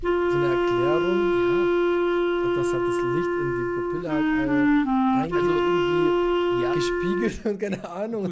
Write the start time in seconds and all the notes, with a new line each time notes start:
0.03 F4
4.07 D#4
4.46 D4
4.84 C4
5.29 F4